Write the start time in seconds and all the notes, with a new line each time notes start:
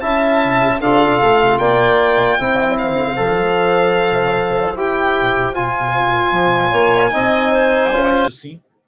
0.00 C#4 E4 E5 A5
0.80 D4 F4 A4 F5
1.20 A3
1.58 A#3 D5 G5
2.38 C4 E4 C5
2.78 F5
3.16 F3 A4
4.75 E4 G4 G5
5.52 F4 G#5
6.32 F3
6.70 A#3 C#5
7.11 C4 D#4 D#5
7.51 C5
7.91 C#4 F4